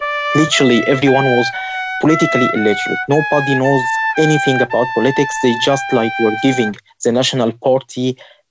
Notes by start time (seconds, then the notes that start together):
0.00 D5
0.51 E5
1.05 G5
1.52 F#5
2.07 E5
2.54 F#5
3.09 G#5
3.63 A5
4.14 G5
4.69 A5
5.68 G5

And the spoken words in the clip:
literally, everyone was politically illiterate. Nobody knows anything about politics. They just like were giving the national party